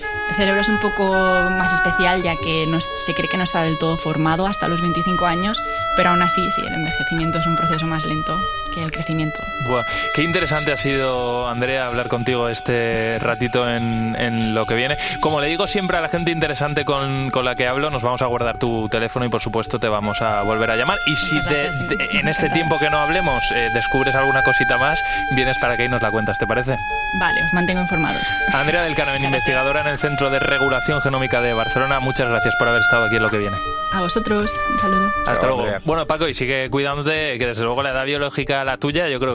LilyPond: \new Staff \with { instrumentName = "oboe" } { \time 4/4 \tempo 4 = 54 gis'4 fis'4 cis''2 | dis''4 e''4 fis''8 e''8 dis''4 | e''2 fis''2~ | fis''1~ |
fis''2 f''2 | g''1 | gis''4 g''4 gis''4 f''4 | g''4 f''4 dis''4 d''4 | }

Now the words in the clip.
El cerebro es un poco más especial ya que no, se cree que no está del todo formado hasta los 25 años, pero aún así sí, el envejecimiento es un proceso más lento que el crecimiento. Buah, qué interesante ha sido, Andrea, hablar contigo este ratito en, en, lo que viene. Como le digo siempre a la gente interesante con, con, la que hablo, nos vamos a guardar tu teléfono y por supuesto te vamos a volver a llamar. Y si en este tiempo que no hablemos eh, descubres alguna cosita más, vienes para que ahí nos la cuentas, ¿te parece? Vale, os mantengo informados. Andrea del Carmen, investigadora en el Centro Centro de Regulación Genómica de Barcelona. Muchas gracias por haber estado aquí en lo que viene. A vosotros, un saludo. Hasta luego. Bueno, Paco, y sigue cuidándote, que desde luego la edad biológica, la tuya, yo creo